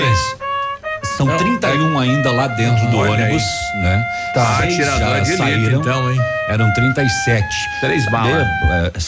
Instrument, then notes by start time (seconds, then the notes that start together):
trumpet
0.00 C5
0.40 C#5
0.83 D#5
1.01 C#5
1.25 C5
1.62 C#5
2.06 D#5
2.48 F5
5.78 C#5
6.16 D#5
6.57 F5
6.96 G5
7.38 G#5
8.24 G5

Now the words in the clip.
reféns? São não, 31 é... ainda lá dentro uhum, do ônibus, aí. né? Tá. Seis atirador de elite, então, hein? Eram 37. Três balas. É,